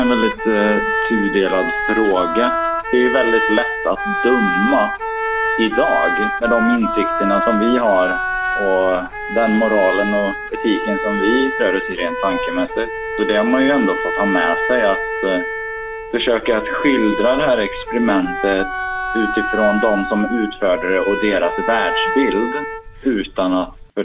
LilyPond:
\new Staff \with { instrumentName = "oboe" } { \time 4/4 \tempo 4 = 84 b'8 a'4. gis'4 e'4 | a'4. g'4. a'4 | g'4 f'8 e'4. fis'4~ | fis'8. gis'2 a'4~ a'16~ |
a'8. b'4 a'2~ a'16~ | a'2. b'4~ | b'4 a'8 g'8 fis'2~ | fis'4 b'4 a'2 | }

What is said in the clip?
är en väldigt eh, tudelad fråga. Det är väldigt lätt att döma idag med de insikterna som vi har och den moralen och etiken som vi rör oss i rent tankemässigt. Så det har man ju ändå fått ha med sig att eh, försöka att skildra det här experimentet utifrån de som utförde det och deras världsbild utan att för